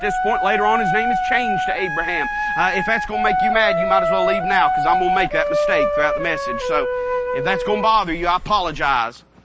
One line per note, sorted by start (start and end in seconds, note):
0.00 1.74 F#5
1.74 3.06 G#5
3.11 3.53 F#5
3.53 4.39 E5
4.39 5.27 F#5
5.30 6.18 D5
6.18 6.60 C#5
6.60 7.93 B4